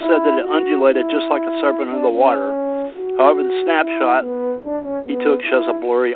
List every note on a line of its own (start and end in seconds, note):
0.01 0.42 E4
0.42 0.84 F#4
0.85 1.90 E4
1.90 2.09 D4
2.09 2.93 C#4
2.94 3.77 F#4
3.77 4.19 E4
4.19 4.61 B3
4.64 4.82 D4
4.82 5.03 C#4
5.06 5.43 B3
5.43 5.85 E4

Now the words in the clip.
said that it undulated just like a serpent in the water. However, the snapshot he took shows a blurry